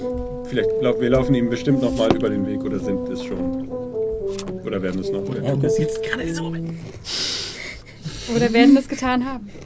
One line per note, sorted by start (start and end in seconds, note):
0.00 0.56 B3
0.57 1.13 A3
1.14 1.68 B3
1.68 2.80 C4
2.82 3.36 B3
3.36 3.64 C4
3.70 3.92 B3
3.92 4.20 A3
4.20 4.46 G3
4.46 5.02 F#3
5.02 5.58 G3
5.63 6.19 A3
6.19 6.75 E3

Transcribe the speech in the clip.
Vielleicht lau wir laufen ihm bestimmt noch mal über den Weg oder sind es schon. Oder werden es noch. Oder Okay. es jetzt gerade in diesem Moment. Oder werden das getan haben.